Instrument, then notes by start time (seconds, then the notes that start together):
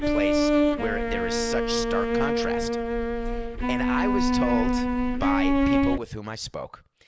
viola
0.00 D4
0.77 A#3
3.60 B3
5.20 C#4